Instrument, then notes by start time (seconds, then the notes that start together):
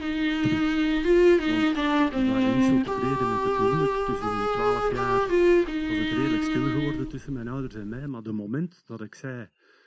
viola
0.00 D#4
1.04 F4
1.39 D#4
1.75 D4
2.12 C4
2.86 G4
4.22 G#4
4.96 G4
5.29 F4
5.67 D#4